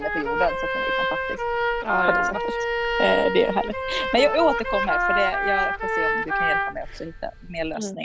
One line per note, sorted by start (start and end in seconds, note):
0.00 0.23 G#4
0.24 0.47 A#4
0.47 1.37 C5
1.37 1.84 A#4
1.87 2.32 F4
2.32 3.71 A#4
3.72 4.17 C5
4.17 4.37 A4
4.37 4.60 A#4
4.64 4.87 C5
4.87 5.31 F4
5.31 5.77 G4
5.79 6.25 A4
6.28 6.74 G4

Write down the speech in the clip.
mig på jorden så att hon är fantastisk. Ja, det, är eh, det är härligt. Men jag, jag återkommer för det, jag får se om du kan hjälpa mig också att hitta mer mm. lösning